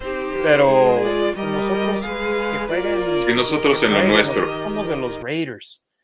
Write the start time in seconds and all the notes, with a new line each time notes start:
0.00 C4 D#4 G4 C5
0.36 A#3
0.65 G#3 G#4
1.01 F4 D5
1.35 G3 G4 A#4 D#5
2.00 G#3 G#4 B4 F5
2.68 A#3 F4 A#4 D5
3.35 D#3 G4 D#5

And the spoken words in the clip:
pero pues nosotros que jueguen. Y nosotros en lo nuestro. Somos de los Raiders.